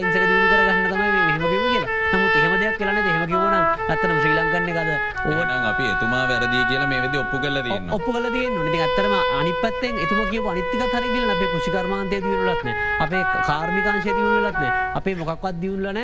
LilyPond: \new Staff \with { instrumentName = "oboe" } { \time 4/4 \tempo 4 = 128 a'2 gis'4 b'4 | a'2 gis'4 e'4 | a'2 gis'4 fis'4~ | fis'1~ |
fis'4 ais'4 b'2~ | b'4 cis''4 b'2~ | b'2 ais'4 gis'4 | fis'4 gis'4 ais'4 fis'4 | }